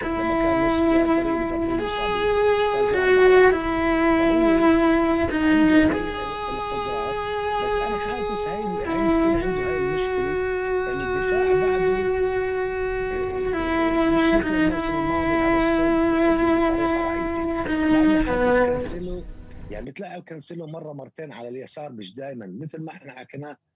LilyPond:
\new Staff \with { instrumentName = "cello" } { \time 4/4 \tempo 4 = 102 e'2. gis'4~ | gis'4 fis'4 e'2~ | e'4 dis'4 gis'2~ | gis'2. e'4 |
fis'1~ | fis'2. e'4~ | e'8 dis'8 e'2.~ | e'2 dis'4 b4 | }